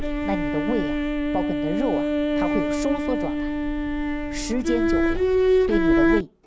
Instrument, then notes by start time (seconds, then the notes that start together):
viola
0.00 D4
4.64 E4
5.16 F#4
5.70 E4